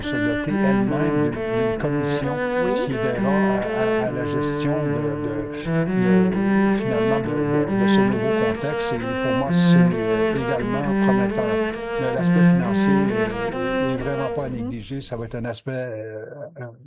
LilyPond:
\new Staff \with { instrumentName = "cello" } { \time 4/4 \tempo 4 = 133 d'4 g4 d4 a4 | d4 b4. a8 g4 | a4 d2.~ | d8 e8 fis4 g4 a4 |
d4 g4 a4 ais4 | c'4 f4 a4 ais8 gis8 | g4 a4 ais4 f4 | g4 a8 ais8 c'4 ais4 | }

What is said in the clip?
se doter elles-mêmes d'une commission qui verra à, la gestion de, de, de finalement de, de, ce nouveau contexte et pour moi c'est euh, également prometteur. Mais l'aspect financier est, vraiment pas à mm-hmm. négliger. Ça va être un aspect, euh,